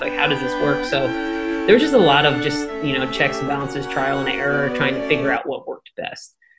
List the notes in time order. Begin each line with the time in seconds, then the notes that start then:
0.00 B3 D4 B4 G5
0.89 C#4 E4 A4
1.78 D4 F#5
2.67 A3 C#4 E5
3.12 G4
3.60 A#3 F#4 F#5
4.47 B3 D5
4.92 A3 C#4